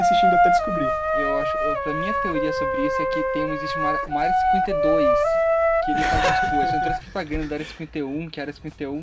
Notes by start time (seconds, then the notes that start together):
0.00 F5
0.58 D#5
1.74 C#5
2.33 C5
3.47 C#5
4.09 F#5
4.68 D5
5.23 E5
5.81 F#5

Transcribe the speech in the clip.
insistindo até descobrir. Eu acho, eu, pra minha teoria sobre isso é que tem, existe uma, uma área 52 que ele faz, tipo, eles trouxe propaganda da área 51, que é a área 51,